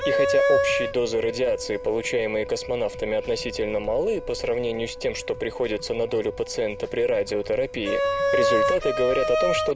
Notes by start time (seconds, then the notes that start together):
0.00 C#5
0.93 B4
7.85 C#5
8.81 D#5